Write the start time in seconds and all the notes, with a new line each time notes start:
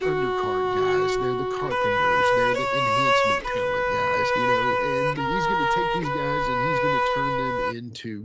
0.00 F#4
1.70 B4
2.54 C#5
3.44 B4
5.15 A#4
6.03 B4